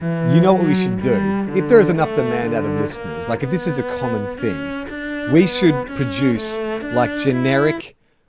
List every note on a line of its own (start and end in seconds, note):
0.00 0.49 E3
0.49 0.98 F#3
1.01 1.47 G3
1.47 1.95 D3
1.95 2.42 A3
2.42 2.91 D3
2.92 3.40 A#3
3.40 4.37 B3
4.37 4.86 C#4
4.89 5.37 D4
5.38 5.87 B3
5.87 6.35 C#4
6.35 6.81 A3
6.81 7.30 D4
7.32 7.80 E4